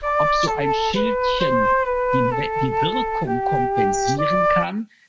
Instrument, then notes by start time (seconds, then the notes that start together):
flute
0.01 D5
0.47 A4
0.93 B4
1.39 C5
1.85 B4
2.31 A4
3.26 G4
4.17 D5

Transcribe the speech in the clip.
ob so ein Schildchen die, die Wirkung kompensieren kann.